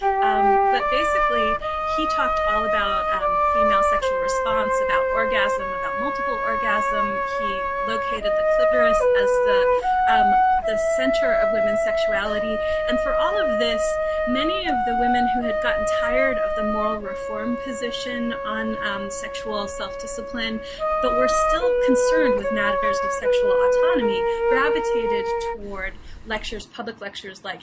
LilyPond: \new Staff \with { instrumentName = "flute" } { \time 4/4 \tempo 4 = 75 g'4 d''4 dis''2 | d''4 c''2 cis''4~ | cis''2~ cis''16 dis''4 b'8.~ | b'16 fis''4 e''2 dis''8.~ |
dis''2~ dis''16 fis''4 dis''8.~ | dis''4~ dis''16 cis''2~ cis''8.~ | cis''2 dis''4 b'4 | cis''4 b'4 ais'2 | }